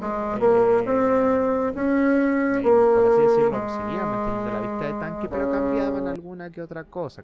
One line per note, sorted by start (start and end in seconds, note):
0.00 0.39 G#3
0.39 0.83 A#3
0.85 1.73 C4
1.74 2.63 C#4
2.63 3.51 A#3
3.51 5.27 G#3
5.29 6.16 C#3